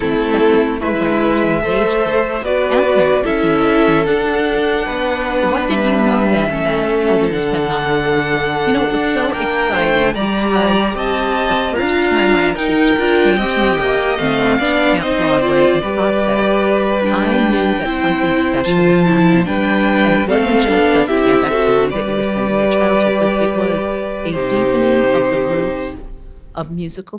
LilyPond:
<<
  \new Staff \with { instrumentName = "violin" } { \time 4/4 \tempo 4 = 74 a'4 e''2 d''4 | e''4 fis''2 e''4~ | e''4 fis''2~ fis''8 g''8~ | g''8 ais''4 a''4 ais''4 g''8~ |
g''4. f''4 dis''8 d''4~ | d''4 g''2 a''4 | g''4 f''4 e''4 d''4~ | d''2 c''2 | }
  \new Staff \with { instrumentName = "violin" } { \time 4/4 e'4 b'4 c''4 b'4 | a'2 b'2 | a'2.~ a'8 ais'8 | c''8 d''4 dis''4 f''4 ais'8~ |
ais'8 dis''4. d''8 c''4 b'8~ | b'2 c''2 | b'4 a'4 g'8 a'8 b'4~ | b'2 g'2 | }
  \new Staff \with { instrumentName = "viola" } { \time 4/4 c'4 e'4 a'4 fis'4 | e'4 d'2. | cis'4 d'2.~ | d'8 g'2 f'4 dis'8 |
f'8 g'4 c'8 d'8 dis'8 f'8 g'8~ | g'4 d'4 e'4 f'8 e'8 | d'4 c'8 d'8 e'8 fis'8 g'4~ | g'2 dis'2 | }
  \new Staff \with { instrumentName = "cello" } { \time 4/4 a4 gis4 a4 b4 | cis'4 d'4 b4 g4 | a4 d2 d'8 ais8 | a8 g4 c'4 d'4 dis'8 |
d'8 c'8 ais8 a8 b8 c'4 g8~ | g2 c'4 f4 | g4 a8 b8 c'4 g4~ | g2 c2 | }
>>